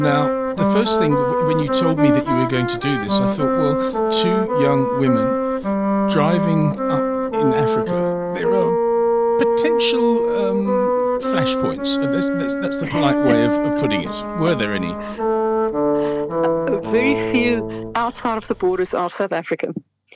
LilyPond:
\new Staff \with { instrumentName = "bassoon" } { \time 4/4 \tempo 4 = 107 c'4 g8 a8 b4 c'8 d'8 | e'8 f'8 g'8 g8 c'4 a4 | b4 c'4 g2 | c'4 a4 f4 ais4~ |
ais2. b4 | c'4 cis'2 d'4~ | d'4 gis2 a4 | d4 e4 a,2 | }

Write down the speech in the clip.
Now, the first thing when you told me that you were going to do this, I thought, well, two young women driving up in Africa, there are potential um, flashpoints, and that's, that's, that's the polite way of, of putting it. Were there any? Uh, very few outside of the borders of South Africa.